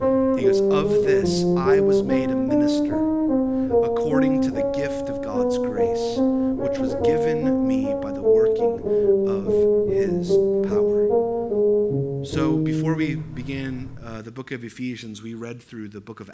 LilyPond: \new Staff \with { instrumentName = "tuba" } { \time 4/4 \tempo 4 = 146 c'4 g4 gis8 g8 f4 | g4 c'4 d'4 dis'4 | c'4 ais4 c'4 cis'4~ | cis'4 b4 ais4 c'4 |
cis'8 c'16 cis'16 ais4 c'4 cis'4 | a4 ais8 gis8 g4 gis4 | g8 f8 g4 gis4 ais4 | gis4 cis4 dis2 | }